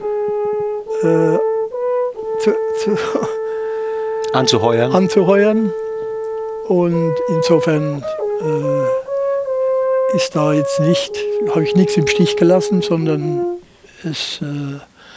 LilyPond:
\new Staff \with { instrumentName = "horn" } { \time 4/4 \tempo 4 = 141 gis'2 a'2 | b'4 a'2.~ | a'1~ | a'1~ |
a'16 b'2 cis''8 dis''8 gis'8 ais'16~ | ais'16 c''4 cis''4 c''4.~ c''16~ | c''16 cis''4.~ cis''16 gis'2~ | gis'2~ gis'8 fis'8 f'4 | }